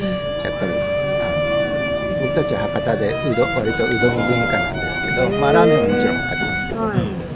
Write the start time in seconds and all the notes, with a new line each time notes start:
0.00 D5
3.08 D#5
3.32 F5
3.64 F#5
4.17 F5
4.73 F#5
5.31 D#5
5.89 F#5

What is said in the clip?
やっぱり僕たちは博多でうどん割とうどん文化なんですけど、まあ、ラーメンももちろんありますけど、はい。